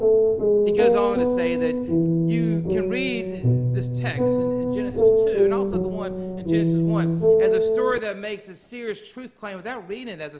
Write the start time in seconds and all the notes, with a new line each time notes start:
0.00 A3
0.39 G#3
0.78 A#3
1.14 B3
1.88 E3
2.66 F#3
3.43 B2
4.17 B3
4.97 A3
5.33 G3
5.72 F#3
6.45 E3
7.20 A3